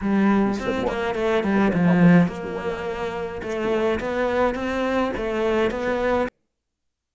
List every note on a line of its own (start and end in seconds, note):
0.01 0.58 G3
0.59 0.87 C4
0.87 1.15 A#3
1.15 1.43 A3
1.43 1.72 G3
1.73 2.27 F3
2.27 3.41 A#3
3.42 3.99 A3
4.00 4.54 B3
4.54 5.11 C4
5.17 5.70 A3
5.70 6.28 B3